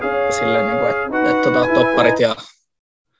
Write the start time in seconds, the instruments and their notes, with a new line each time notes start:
0.00 tuba C#4, trombone G#4, horn C#5, trumpet F5
1.09 tuba D#4, trombone F#4, horn B4, trumpet F#5
1.62 trombone E4, tuba E4, trumpet G#5
1.96 trombone D#4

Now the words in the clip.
silleen niin kuin, että et, tota, topparit ja